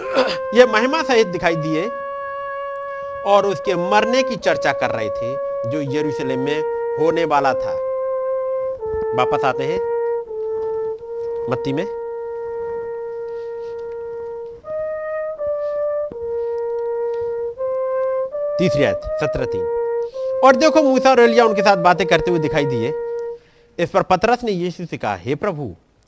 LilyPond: \new Staff \with { instrumentName = "horn" } { \time 4/4 \tempo 4 = 82 c''2 cis''2~ | cis''4 c''4 cis''2 | ais'2 c''2 | a'4 ais'4 a'4 ais'4~ |
ais'1 | dis''4 d''4 ais'2 | c''4 d''4 dis''8 ais'4 c''8~ | c''4 d''4 ais'2 | }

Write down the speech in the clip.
ये महिमा सहित दिखाई दिए और उसके मरने की चर्चा कर रहे थे, जो यरूशलेम में होने वाला था। वापस आते हैं मत्ती में। तीसरी आयत, सत्रह तीन। और देखो, मूसा और एलिया उनके साथ बातें करते हुए दिखाई दिए। इस पर पतरस ने यीशु से कहा, हे प्रभु,